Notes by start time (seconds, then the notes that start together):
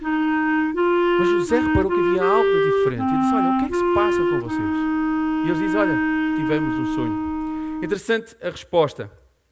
0.00 D#4
0.73 F4
1.46 D#4
1.87 F4
2.18 G4
2.95 C4
3.68 F4
4.44 D#4